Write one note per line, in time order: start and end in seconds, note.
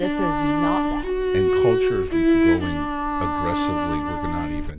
0.00 1.03 D4
1.03 2.07 F#4
2.11 2.60 E4
2.60 4.68 D4